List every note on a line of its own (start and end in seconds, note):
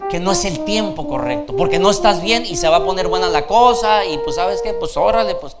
0.00 0.22 G4
0.25 0.50 F4
0.51 1.01 D#4
1.01 1.49 D4
1.49 1.97 G4
1.97 2.21 F4
2.21 2.46 E4
2.48 2.73 F4
2.73 2.96 G4
2.96 3.46 A4
3.46 4.93 A#4
4.93 5.43 C5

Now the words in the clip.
que no es el tiempo correcto, porque no estás bien y se va a poner buena la cosa y pues sabes qué, pues órale, pues